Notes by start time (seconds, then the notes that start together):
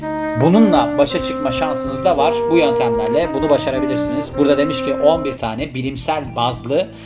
0.00 D#4
0.51 D4
1.08 C4
2.16 A#3
3.20 D#4
3.73 D4
4.31 C4